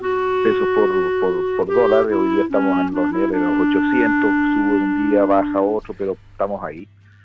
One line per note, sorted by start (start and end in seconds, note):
0.00 1.64 F#4
1.66 2.07 G4
2.07 2.48 E4
2.48 2.90 C#4
2.91 3.11 D4
3.11 3.31 E4
3.31 5.78 D4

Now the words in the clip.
pesos por, por, por dólar, hoy día estamos en los niveles de los 800, sube un día, baja otro, pero estamos ahí